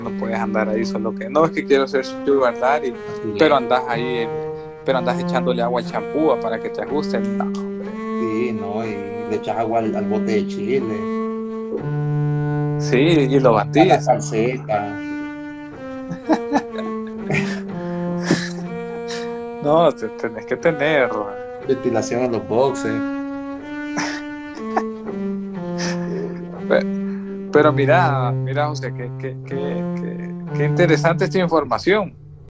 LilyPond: \new Staff \with { instrumentName = "double bass" } { \time 4/4 \tempo 4 = 61 g2 c'8 ais8 gis8 ais8 | dis4 f4 ais4 g4 | a4 ais4 g4 a4 | d2. d'4 |
c'8 ais8 a8 g8 f4 ais4~ | ais4 b4 c'4 cis'4 | d'4 a8 g8 f4 g4 | c2 f4 d4 | }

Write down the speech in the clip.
no puedes andar ahí solo que, no, es que quiero ser sugar daddy, pero andas ahí, pero andas echándole agua al champú para que te ajuste. No, hombre. Sí, no, y le echas agua al, bote de chile. Sí, y lo batías. La no, tenés que tener. Ventilación en los boxes. Pero, mira, mira, José, qué, qué, qué, qué, interesante esta información.